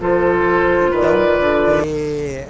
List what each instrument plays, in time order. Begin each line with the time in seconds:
0.00 bassoon F3, clarinet F4, oboe A4, flute C5
0.90 bassoon D#3, oboe B4, flute D5
1.40 bassoon D3